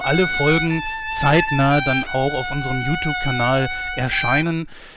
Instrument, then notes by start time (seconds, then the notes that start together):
violin
0.00 F#5
0.69 A5
1.70 G5
2.05 F#5
4.10 G5